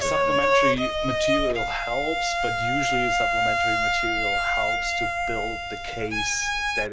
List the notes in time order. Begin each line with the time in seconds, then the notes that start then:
0.00 C#5
0.77 D#5
1.55 F5
6.10 G#5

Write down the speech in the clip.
supplementary material helps, but usually supplementary material helps to build the case that